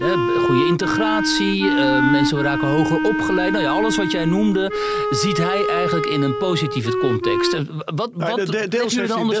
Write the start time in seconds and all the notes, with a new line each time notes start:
0.00 F4
0.78 D#4
1.58 D4
2.32 D#4
4.67 G#4
6.83 F#4
7.19 F4